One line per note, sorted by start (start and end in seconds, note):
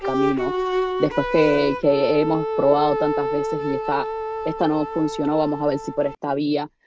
0.00 0.36 G4
0.37 1.09 F#4
1.11 1.82 B4
1.82 6.15 A4